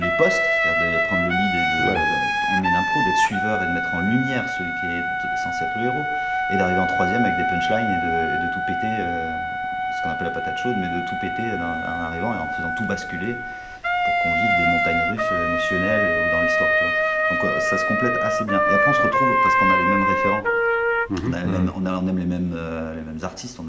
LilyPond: \new Staff \with { instrumentName = "trumpet" } { \time 4/4 \tempo 4 = 91 e''2 fis''4 gis''4 | a''4 fis''2.~ | fis''1~ | fis''1~ |
fis''1~ | fis''4 f''2 dis''4~ | dis''1 | d''4 c''2 ais'4 | }